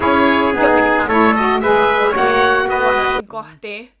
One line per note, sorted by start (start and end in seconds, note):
0.00 0.53 C#4
0.00 0.54 E4
0.00 1.06 G#4
0.00 0.54 C#5
0.53 1.06 B3
0.53 1.08 D#4
0.53 1.08 G#4
1.07 1.60 A3
1.07 1.36 E4
1.07 1.61 A4
1.07 1.35 C#5
1.35 1.62 F#4
1.35 1.60 D#5
1.60 2.14 G#3
1.60 2.12 G#4
1.60 2.10 B4
1.60 2.13 E5
2.10 2.67 A#3
2.10 3.20 F#4
2.10 2.64 C#5
2.16 2.69 F#5
2.67 3.20 B3
2.67 3.20 B4
2.67 3.20 D#5